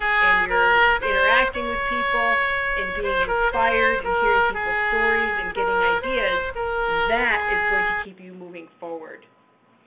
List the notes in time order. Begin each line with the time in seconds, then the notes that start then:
0.00 G#4
0.49 A#4
1.01 C5
1.53 C#5
3.03 C5
3.27 A#4
3.52 C5
4.04 A#4
4.53 G#4
5.55 A#4
6.01 C5
6.55 A#4
7.29 G#4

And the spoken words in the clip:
and you're interacting with people, and being inspired, and hearing people's stories, and getting ideas, that is going to keep you moving forward.